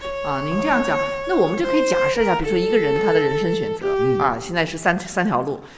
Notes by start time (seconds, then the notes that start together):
0.00 C#5
1.63 C5
2.15 A#4
2.44 A4
3.81 G4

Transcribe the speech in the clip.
啊您这样讲，那我们就可以假设一下，比如说一个人他的人生选择，啊，现在是三三条路，